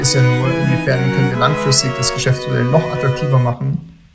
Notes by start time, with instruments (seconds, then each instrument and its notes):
0.00 cello B3, viola D#4, violin B4 F#5
0.41 cello E3, viola E4, violin G#5
0.65 viola D#4
0.89 cello F#3, viola C#4, violin A#4 F#5
1.32 cello G#3, viola G#4, violin B4 E5
1.77 cello A#3, viola F#4, violin C#5
2.19 cello B3, violin B4
2.26 violin D#5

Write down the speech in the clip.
ist ja nur, inwiefern können wir langfristig das Geschäftsmodell noch attraktiver machen